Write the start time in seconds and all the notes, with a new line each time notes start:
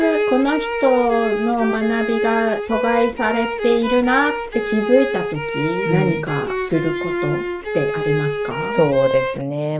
0.00 G#4
0.44 A#4
1.09 G#4
1.58 G4
1.79 G#4
2.68 B4
3.16 A#4
3.58 G#4
3.81 B4
4.03 A#4
4.51 G#4
5.34 A#4
6.27 G#4
6.47 F#4
6.72 F4
7.64 G#4
8.50 A#4
8.91 C5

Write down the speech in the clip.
うこの人の学びが阻害されているなって気づいたとき、何うんかすることってありますか？そうですね。